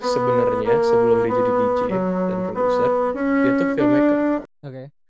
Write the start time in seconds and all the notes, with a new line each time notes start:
0.01 B3
0.64 A#3
1.28 B3
1.89 F#3
2.54 B3
3.13 C#4
3.77 D4